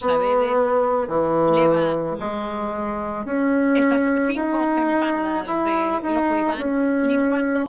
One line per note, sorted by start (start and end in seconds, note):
0.00 1.08 B3
1.08 2.17 E3
2.19 3.25 G#3
3.25 4.34 C#4
4.35 5.44 D#4
5.46 6.01 E4
6.02 6.57 D#4
6.58 7.66 C#4